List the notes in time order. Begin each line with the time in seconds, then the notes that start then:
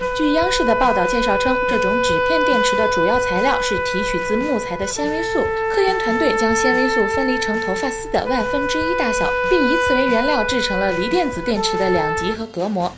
0.00 B4
4.96 A4
8.24 B4
11.55 A4